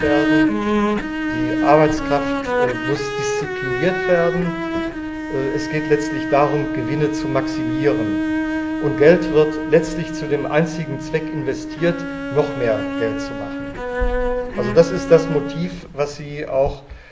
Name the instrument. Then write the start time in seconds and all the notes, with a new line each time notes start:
cello
0.00 D#4
0.48 G#3
1.01 D#4
1.97 C#4
2.45 B3
2.71 D#4
2.95 G#4
3.43 F#4
4.42 E4
4.92 D#4
11.77 C#4
13.76 B3
14.54 G#3
14.75 C#4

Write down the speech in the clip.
werden. Die Arbeitskraft äh, muss diszipliniert werden. Äh, es geht letztlich darum, Gewinne zu maximieren. Und Geld wird letztlich zu dem einzigen Zweck investiert, noch mehr Geld zu machen. Also das ist das Motiv, was Sie auch